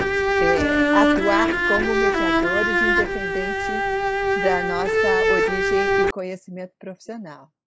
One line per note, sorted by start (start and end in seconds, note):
0.00 0.57 G4
0.57 1.18 D4
1.19 1.49 E4
1.51 1.82 F4
1.83 2.13 G4
2.14 2.43 E4
2.43 3.04 F4
3.05 4.86 G4
4.86 5.47 A4
5.47 6.08 G4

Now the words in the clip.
é, atuar como mediadores, independente da nossa origem e conhecimento profissional.